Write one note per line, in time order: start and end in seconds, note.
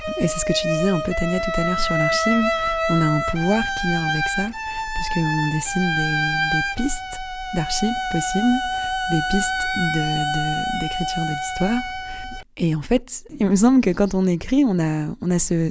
0.00 1.10 D#5
1.10 3.34 E5
3.34 4.48 G5
4.52 5.64 A5
5.64 6.76 G5
6.76 12.42 F#5